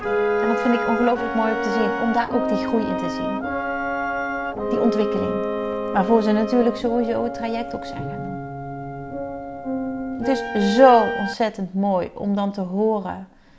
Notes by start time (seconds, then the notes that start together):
0.00 G#3 G#4 B4 F5
1.14 A#3 C#4 A#4 F#5
2.28 C4 D#4 G#4 D#5
3.40 C#4 F5
4.54 G#3 C4 D#5
6.81 C#4 F5
7.98 C#3
9.10 C#4
9.63 C4
10.21 A#3 A#4 G5